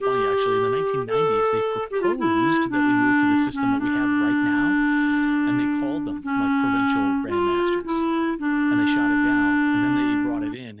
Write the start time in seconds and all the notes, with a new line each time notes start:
0.00 G4
1.07 A4
1.90 G4
2.01 F4
2.18 E4
2.69 D4
3.52 C#4
3.78 D4
6.23 C#4
7.27 F4
7.84 E4
8.38 D4